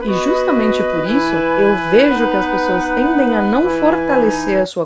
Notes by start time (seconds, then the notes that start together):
0.00 B3 F#4 B4
0.07 D#5
0.54 B2
1.05 E3 E4 G#5
2.06 B3 D#4 F#5
3.61 E3 E4 G#5
4.12 D#4